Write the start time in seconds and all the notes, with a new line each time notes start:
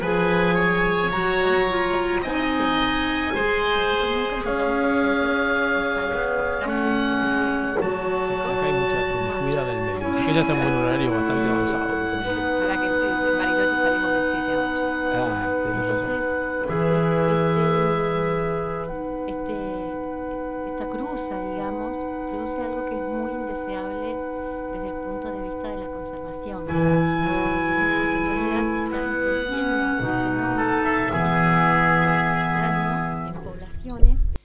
0.00 F3 G#4 B4 G#5
0.54 C#5
1.11 F#3 F#4 A#5
1.69 F4
2.20 C4 D#4 D#5 G#5
3.35 G#3 G#4 C5
4.44 C#4 C#5 F5
6.13 B3
6.64 A3 C#4 F#5
7.21 G#3
7.79 F#3 F#4 A5
10.00 C#4 E4 G#5
10.58 B3
11.11 A3 F#5
12.22 B3 D#4 B4
16.67 E3 G#4 E5
18.87 B3 D#4 F#5
26.66 E3 E4 G#5
27.24 F#3
27.80 G#3
28.35 A3
28.91 B3 F#5
29.47 C#4
29.99 B2 D#4
30.56 A4
30.83 E5
31.12 E3 B3 G#4